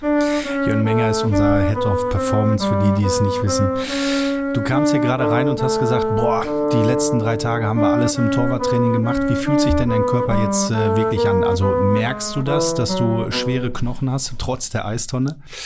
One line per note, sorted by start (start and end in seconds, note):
0.02 0.43 D4
0.43 0.84 C#4
0.84 1.27 A3
1.30 1.73 D4
1.73 2.14 B3
2.14 2.57 C4
2.58 3.01 G3
3.01 3.44 B3
3.45 3.86 C4
3.86 4.70 C#4
4.70 5.13 D4
5.16 5.57 D3
5.57 6.42 A3
6.42 7.71 D3
7.74 8.13 D4
8.13 8.56 C#4
8.58 9.01 B3
9.01 9.44 C#4
9.44 9.86 D4
9.86 10.28 B3
10.28 10.70 G3
10.72 11.14 A3
11.14 11.57 A#3
11.59 12.02 B3
12.03 12.44 G#3
12.44 12.87 E3
12.87 13.29 F#3
13.29 13.71 B2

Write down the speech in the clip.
Jörn Menger ist unser Head of Performance für die, die es nicht wissen. Du kamst hier gerade rein und hast gesagt, boah, die letzten drei Tage haben wir alles im Torwarttraining gemacht. Wie fühlt sich denn dein Körper jetzt äh, wirklich an? Also merkst du das, dass du schwere Knochen hast, trotz der Eistonne?